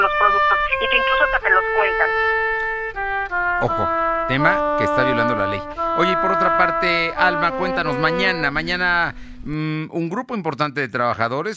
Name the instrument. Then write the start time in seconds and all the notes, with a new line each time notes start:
oboe
0.00 D5
0.70 C5
1.41 A4
2.94 G4
3.29 F4
3.67 E4
4.36 D4
5.75 E4
7.14 D4
7.47 C4
7.82 B3